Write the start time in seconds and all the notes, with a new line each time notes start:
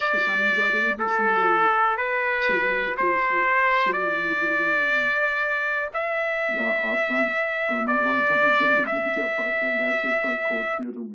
0.00 D5
0.98 A4
1.97 B4
2.97 C5
3.93 D5
5.93 E5
7.87 D5
8.86 E5